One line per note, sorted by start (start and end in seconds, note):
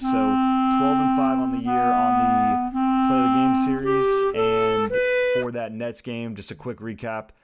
0.00 1.63 C4
1.63 2.71 B3
2.71 3.80 C4
3.82 4.34 G4
4.34 4.88 A4
4.90 5.44 B4